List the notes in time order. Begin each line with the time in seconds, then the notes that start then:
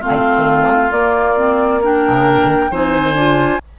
0.00 A3 C4 F4 F5
0.91 A#3 D5
1.36 C4
1.81 D4 A#4 G5
2.70 C4 D#4 C5 G#5
3.14 D4 F4